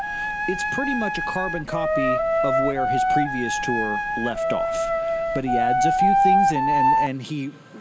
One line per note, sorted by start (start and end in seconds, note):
0.00 1.62 G#5
1.68 2.17 D#5
2.17 2.71 E5
2.74 3.24 F#5
3.24 4.32 G#5
4.33 5.41 E5
5.44 5.98 F#5
5.98 6.52 G5
6.53 7.07 A5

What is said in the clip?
it's pretty much a carbon copy of where his previous tour left off. But he adds a few things in, and and he